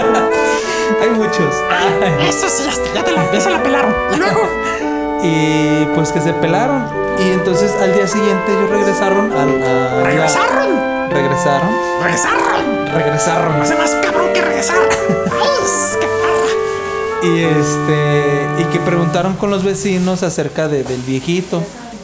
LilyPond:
<<
  \new Staff \with { instrumentName = "trumpet" } { \time 4/4 \tempo 4 = 100 a'8 b'8 cis''4 d''4 e''4~ | e''4 fis''4 d''4 e''4 | fis''2.~ fis''8 d''8~ | d''8 e''4 c''4 d''4 e''8~ |
e''8 f''4 g''4 a''4.~ | a''8 g''2 f''4 e''8~ | e''4. d''2 cis''8~ | cis''4 d''2. | }
  \new Staff \with { instrumentName = "horn" } { \time 4/4 e'4 a'2 b'4 | ais'8 b'8 cis''4 b'4 a'4~ | a'2.~ a'8 b'8~ | b'4. a'4. g'4~ |
g'8 c''2.~ c''8~ | c''8 cis''8 d''8 e''4 d''4.~ | d''8 cis''4 d''8 b'16 d'16 a'4.~ | a'1 | }
  \new Staff \with { instrumentName = "trombone" } { \time 4/4 cis'8 d'8 e'4 fis'4 g'4~ | g'4 fis'2 e'4 | d'1~ | d'8 b4 e'4 d'4 c'8 |
b8 c'8 d'8 e'4 f'4.~ | f'8 g'4 a'2 ais'8~ | ais'8 a'8 g'8 f'4 e'8 f'8 g'8~ | g'8 a'16 g'16 fis'2. | }
  \new Staff \with { instrumentName = "tuba" } { \time 4/4 a2 fis4 g8 d'8 | cis'8 b8 ais4 b4 cis'4 | d'2~ d'8 d4 g8~ | g8 gis4 a4 b4 c'8~ |
c'8 a4 c'4 f4 f'8~ | f'8 e'8 d'8 cis'4 d'4 g8~ | g8 a4 ais8 g8 a4.~ | a4 d2. | }
>>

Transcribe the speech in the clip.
Hay muchos. Eso sí, ya, ya te la, ya se la pelaron. Y luego, Y pues que se pelaron. Y entonces al día siguiente ellos regresaron al. a- ya- regresaron. regresaron. Regresaron. Regresaron. Hace más cabrón que regresar. ¡Ay, qué parra! Y este. Y que preguntaron con los vecinos acerca de- del viejito.